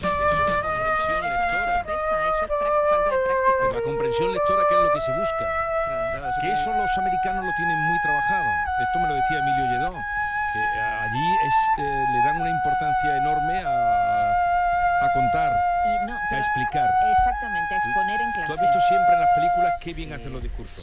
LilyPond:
\new Staff \with { instrumentName = "flute" } { \time 4/4 \tempo 4 = 97 d''4 dis''4 f''4 dis''4 | d''4 c''4 ais'4 d''4 | e''2 fis''2 | gis''2 fis''2 |
gis''2 a''4 gis''4 | fis''2 f''2~ | f''2 gis''4 fis''4 | gis''2 f''2 | }